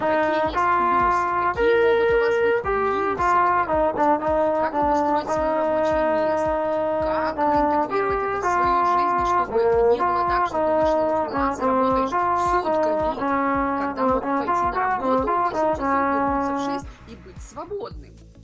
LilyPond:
\new Staff \with { instrumentName = "trombone" } { \time 4/4 \tempo 4 = 114 dis'4 f'2 ais'4~ | ais'4 g'4 f'4 dis'8 d'8 | dis'4 d'4 dis'2~ | dis'2 d'4 g'4 |
f'2 ais4 f'4 | dis'4. cis'8 c'4 f'4 | dis'4 cis'4. c'8 cis'8 f'8 | fis'8 c'8 f'8 dis'8 cis'2 | }